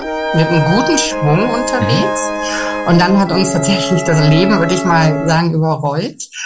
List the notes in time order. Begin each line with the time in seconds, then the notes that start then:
0.00 D#4 A#4 G5
1.09 G#3 C5 G#5
3.22 C#4 G#4 E5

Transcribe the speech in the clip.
mit einem guten Schwung unterwegs. Mhm. Und dann hat uns tatsächlich das Leben, würde ich mal sagen, überrollt.